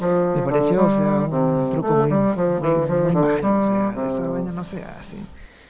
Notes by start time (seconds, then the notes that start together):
0.00 F3
0.48 D3
0.75 G3
1.29 C3
1.81 A3
2.09 G3
2.35 F3
2.61 E3
2.88 F3
3.12 D3
3.42 G3
3.93 C3